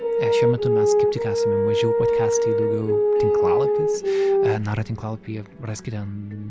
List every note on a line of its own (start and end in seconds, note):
0.00 0.57 A#4
0.57 1.15 G#4
1.15 2.84 A#4
2.84 4.00 G#4
4.02 4.59 G4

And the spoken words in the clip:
e, Šiuo metu mes kaip tik esame mažiau podcastai, daugiau tinklalapis. E, Nara tinklalapyje raskite